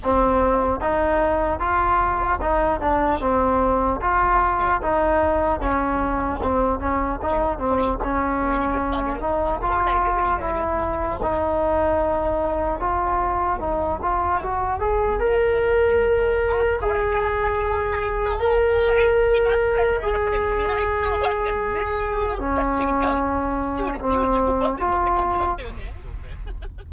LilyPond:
\new Staff \with { instrumentName = "trombone" } { \time 4/4 \tempo 4 = 75 c'4 dis'4 f'4 dis'8 d'8 | c'4 f'4 dis'4 cis'4 | c'8 cis'8 dis'8 c'8 cis'4. dis'8 | f'4 e'4 dis'2 |
f'4 dis'8 f'8 fis'8 gis'8 ais'4~ | ais'4 gis'2 ais'4~ | ais'4 gis'2. | cis'2 c'4 f'4 | }